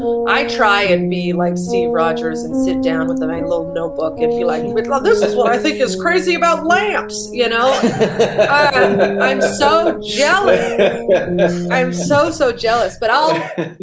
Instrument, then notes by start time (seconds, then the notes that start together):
tuba
0.00 A#3
0.84 F3
1.67 A#3
2.50 C4
3.37 C#4
4.16 A#3
5.01 G#3
5.84 F#3
6.66 G#3
7.91 C#3
8.73 G3
9.61 G#3
10.40 A#3
11.25 F3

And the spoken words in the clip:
I try and be like Steve Rogers and sit down with my little notebook and be like, "Well, "This is what I think is crazy about lamps." You know, uh, I'm so jealous. I'm so so jealous. But I'll